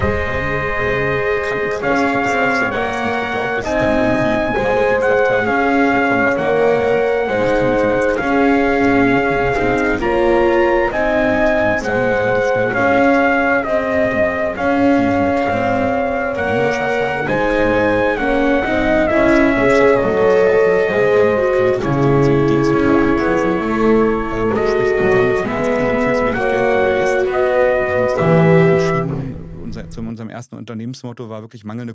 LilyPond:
<<
  \new Staff \with { instrumentName = "trumpet" } { \time 4/4 \tempo 4 = 66 dis''2 f''4 fis''4 | gis''4. fis''8 f''4 fis''4~ | fis''4 f''2 ais''4 | gis''4 fis''4 f''4 dis''4 |
f''2 fis''4 gis''4 | fis''4 e''4 dis''2 | cis''2. dis''4 | e''4 fis''4 dis''4 e''4 | }
  \new Staff \with { instrumentName = "horn" } { \time 4/4 c''2 cis''2 | dis''4 c''4 cis''2 | c''4 gis'2 cis''4 | dis''4 c''4 cis''4 dis''4 |
cis''2. c''4 | cis''8 dis''4 cis''4. c''4 | gis'2 a'2 | b'4 cis''4 b'2 | }
  \new Staff \with { instrumentName = "viola" } { \time 4/4 gis'2. ais'4 | dis'4 gis'2 ais'4 | dis'4 cis'4. dis'8 f'4 | dis'4 gis'2.~ |
gis'2 ais'4 dis'4 | cis'8 dis'8 e'8 gis'8 a'4 gis'8 fis'8 | e'2. fis'4 | b4 fis'2 g'4 | }
  \new Staff \with { instrumentName = "double bass" } { \time 4/4 gis2 cis'8 c'8 ais4 | c'4 gis4 cis'4 ais4 | gis4 cis'4. c'8 ais4 | c'4 gis4 cis'4 c'4 |
cis'4 c'4 ais4 gis4 | ais8 c'8 cis'4 fis4 gis4 | cis4 cis'8 b8 a4 gis8 fis8 | gis4 ais4 b4 e4 | }
>>